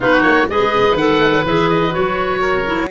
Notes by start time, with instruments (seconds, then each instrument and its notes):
0.00 tuba B3, clarinet D#4, oboe F#4 B4
0.22 tuba A#3, oboe C#5
0.48 tuba G#3, clarinet G#4, oboe B4 D#5
0.94 tuba D#3, clarinet A4, oboe F#5
1.45 tuba E3, clarinet G#4, oboe E5
1.69 oboe D#5
1.90 clarinet F#4, oboe C#5
1.97 tuba F#3
2.40 oboe A#4
2.66 clarinet E4